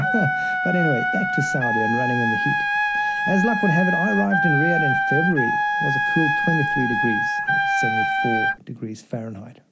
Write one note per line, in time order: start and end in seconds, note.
0.00 1.60 F#5
1.60 4.28 G#5
4.29 5.35 G5
5.35 7.46 G#5
7.46 8.53 G5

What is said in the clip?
but anyway, back to Saudi and running in the heat. As luck would have it, I arrived in Riyadh in February. It was a cool 23 degrees, 74 degrees Fahrenheit.